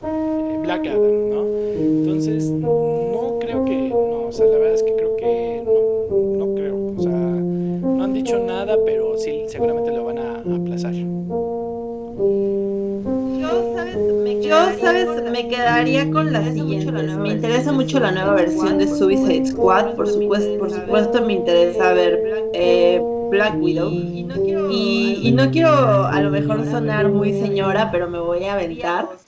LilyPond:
\new Staff \with { instrumentName = "tuba" } { \time 4/4 \tempo 4 = 69 dis'4 gis4 dis4 ais4 | c'8 ais8 a4 ais8 a8 g4 | f4 c'8 ais8 a4 ais4 | f4 ais4 g4 c'8 ais8 |
gis4 ais4 dis2~ | dis4 dis'8 d'8 c'8 ais8 gis4 | ais4 a4 ais4 dis8 f8 | g4 c4 d4 g4 | }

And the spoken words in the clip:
Black Adam, ¿no? Entonces, no creo que, no, o sea, la verdad es que creo que no, no creo, o sea, no han dicho nada, pero sí, seguramente lo van a aplazar. Yo, ¿sabes? Me quedaría, Yo, ¿sabes? Con, me quedaría con las siguientes. Me interesa mucho la nueva versión de Suicide Squad. Por supuesto, por supuesto me interesa ver eh, Black Widow. Y, no quiero, y, no quiero a lo mejor sonar muy señora, pero me voy a aventar.